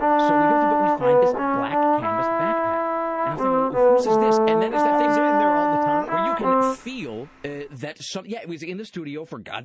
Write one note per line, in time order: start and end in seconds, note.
0.00 0.99 D4
0.99 1.33 B3
1.37 1.69 C#4
1.69 2.02 D4
2.02 3.36 E4
3.38 3.72 C4
3.72 4.03 B3
4.03 4.71 A3
4.71 6.06 D4
6.06 6.40 E4
6.43 6.76 C4